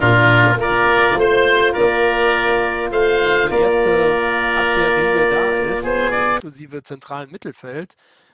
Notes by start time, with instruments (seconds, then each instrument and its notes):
0.00 tuba A#2, horn D4, oboe F4 A#4
0.56 tuba A#3, horn F4, oboe A#4 D5
1.15 tuba A3, oboe C5
1.72 tuba A#3, oboe A#4 D5
2.91 tuba A3, oboe C5 F5
3.50 tuba A#3, oboe A#4 D5
5.82 tuba B3, oboe G#4 C5
6.10 oboe D5